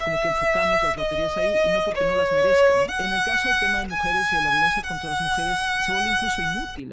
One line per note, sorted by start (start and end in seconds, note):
0.00 0.97 E5
0.97 1.94 D#5
1.95 2.88 C#5
2.88 3.84 F#5
3.89 4.83 G#5
4.83 6.76 F#5